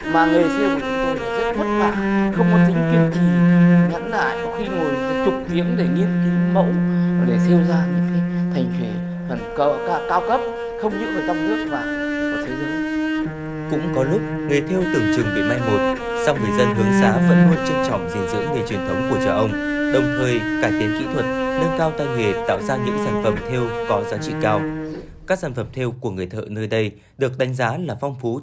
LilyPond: \new Staff \with { instrumentName = "cello" } { \time 4/4 \tempo 4 = 77 dis'8 cis'8 c'8 ais8 gis8 g8 f8 e8 | f4 ais4 c'4 f4~ | f1 | ais2 dis'4 d'4 |
dis'4 dis2 dis'8 d'8 | c'8 ais8 gis8 g8 f8 c'8 ais4 | c'4 d'4 dis'4 c'4 | ais4 gis4 ais4 dis4 | }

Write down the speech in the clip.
Mà nghề thêu của chúng tôi là rất vất vả, không có tính kiên trì, nhẫn đại, có khi ngồi chục tiếng để nghiên cứu mẫu, để thêu ra những cái thành phần cao, cao cấp, không những ở trong nước và của, của thế giới. Cũng có lúc nghề thêu tưởng chừng bị mai một, song người dân hướng xá vẫn luôn trân trọng gìn giữ nghề truyền thống của cha ông, đồng thời cải tiến kỹ thuật, nâng cao tay nghề tạo ra những sản phẩm thêu có giá trị cao. Các sản phẩm thêu của người thợ nơi đây được đánh giá là phong phú